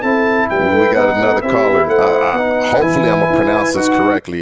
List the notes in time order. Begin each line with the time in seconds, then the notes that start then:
0.00 C4 E4 A4 A5
0.49 G3 B4 G5
0.71 A3
0.94 B3 D#4 F#5
1.19 A4
1.41 C4 E4 G4 E5
1.65 B3
1.86 A3 C5 F#5
2.32 B3 D#4 B4
2.80 E3 E4 G#5
3.29 E4
3.73 D#4 F#4 F#5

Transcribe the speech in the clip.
We we got another caller. I, I, hopefully, I'm gonna pronounce this correctly.